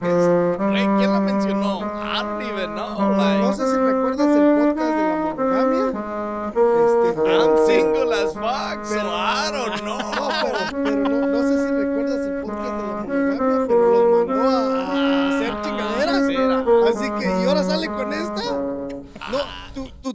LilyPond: \new Staff \with { instrumentName = "bassoon" } { \time 4/4 \tempo 4 = 101 f4 g2 gis4~ | gis4 g4 c'4 d'4 | dis'4 c'4 gis4 ais4 | dis2 gis2~ |
gis2 cis'2~ | cis'4 gis4 cis'8 c'8 ais4 | c'4 cis'4 gis4 cis'8 c'8 | ais8 gis8 fis4 gis4 cis4 | }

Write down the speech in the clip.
qué? es? Güey, ¿quién la mencionó? I don't even know. No, Like, no sé si recuerdas el podcast de la monogamia. Este, pero, I'm pero- single as fuck, so pero- I don't know. No, pero, pero no, no sé si recuerdas el podcast de la monogamia, pero Single los mandó a, a- a hacer Ah, chingaderas. será. Así que, y ahora sale con esta. No, tu, tu